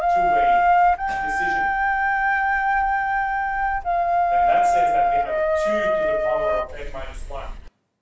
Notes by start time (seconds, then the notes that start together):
0.00 F5
0.97 G5
3.84 F5
5.25 D#5